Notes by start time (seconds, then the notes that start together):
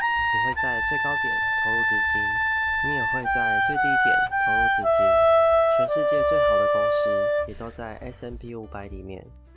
0.00 A#5
0.55 A5
3.23 G5
3.74 F#5
4.30 G5
4.83 E5
5.87 D5